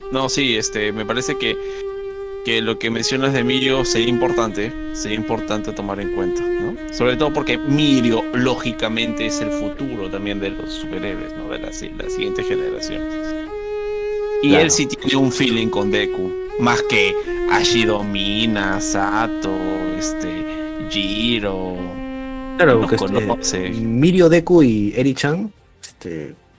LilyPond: \new Staff \with { instrumentName = "viola" } { \time 4/4 \tempo 4 = 80 g'1 | gis'4 f'4 dis'2 | f'4 dis'2. | d'4 dis'2. |
fis'4 dis'4 gis'2 | fis'2 gis'4 f'4 | dis'1~ | dis'4 c'2. | }